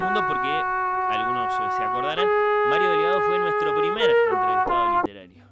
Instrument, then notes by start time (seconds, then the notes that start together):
trombone
0.00 F#4
2.17 G#4
3.99 A#4
4.30 F#4
4.68 F4